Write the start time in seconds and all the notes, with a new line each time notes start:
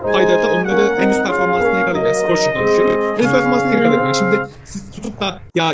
0.00 G#3 D#4 C5 G#5
0.64 A#3 C#4 A#4 F#5
0.97 C4 D#4
1.25 C#4 F4 G#4 F5
1.59 A#3 C#4
1.80 A#4
1.91 F#3 A#3 D#5
2.25 D#4
2.53 G#3 C4 G#4
3.21 C#3 C#4 F5
3.84 C4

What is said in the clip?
paydada onları en üst performansını yakalayabilmek. Spor için konuşuyorum. En üst performansını yakalayabilmek. Şimdi siz tutup da ya